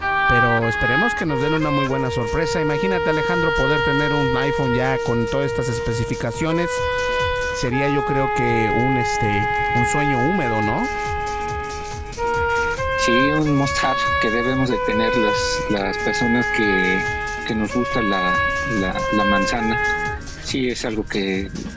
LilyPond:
\new Staff \with { instrumentName = "oboe" } { \time 4/4 \tempo 4 = 95 g'4 gis'4 ais'8 c''8 ais'4~ | ais'1~ | ais'2~ ais'16 b'4.~ b'16~ | b'16 gis'2.~ gis'8.~ |
gis'2.~ gis'16 ais'8.~ | ais'16 c''4 cis''2 b'8.~ | b'4 gis'2. | cis''2 c''4 gis'4 | }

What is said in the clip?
Pero esperemos que nos den una muy buena sorpresa. Imagínate Alejandro poder tener un iPhone ya con todas estas especificaciones. Sería yo creo que un este un sueño húmedo, ¿no? Sí, un must have que debemos de tener las, las personas que, nos gusta la, la, manzana. Sí, es algo que